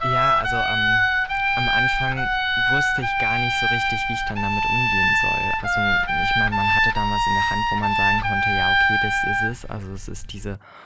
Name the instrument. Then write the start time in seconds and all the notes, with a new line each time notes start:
oboe
0.00 E5
0.43 F#5
1.28 G5
2.16 F#5
3.02 G5
4.35 A5
5.63 F5
6.07 G5
6.51 A5
6.95 A#5
7.82 A5
8.23 G5